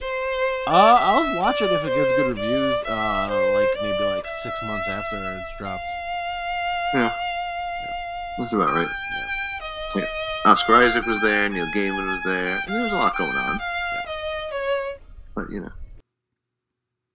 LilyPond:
\new Staff \with { instrumentName = "violin" } { \time 4/4 \tempo 4 = 128 c''4. d''8 e''4 d''4 | c''4 d''4 e''4 c''4 | d''4 e''2. | f''1~ |
f''2~ f''8 g''4.~ | g''8 dis''2 f''4 g''8~ | g''8 gis''2 g''8 f''4 | g''4 f''4 dis''4 cis''4 | }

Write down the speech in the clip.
Uh, I'll watch it if it gets good reviews. Uh, like maybe like six months after it's dropped. Yeah. That's about right. Yeah. Yeah. Oscar Isaac was there. Neil Gaiman was there, and there was a lot going on. Yeah. but you know,